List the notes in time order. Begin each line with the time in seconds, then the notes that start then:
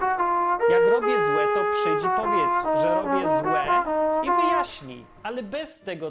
0.00 F#4
0.18 F4
0.59 A#4
1.01 G#4
2.03 F#4
2.23 F4
2.64 D#4
3.04 C#4
3.23 D#4
3.43 F#4
3.67 F4
3.85 D#4
4.26 F4